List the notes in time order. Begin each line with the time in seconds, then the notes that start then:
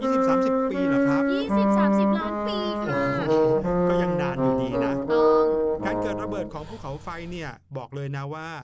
0.00 C4
0.71 C#4
1.48 G3
2.18 G#3
2.88 C#3
3.24 D#3
3.62 F3
4.34 C3
4.68 C#3
5.06 D#3
5.78 G#2